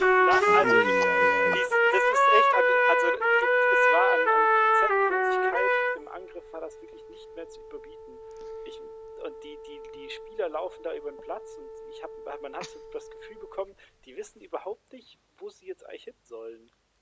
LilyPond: \new Staff \with { instrumentName = "trumpet" } { \time 4/4 \tempo 4 = 141 fis'4 gis'8 ais'8 b'2 | ais'8 b'8 cis''4 b'4. ais'8 | b'2 a'4. g'8 | fis'4 b'4 a'2~ |
a'1~ | a'1~ | a'1~ | a'1 | }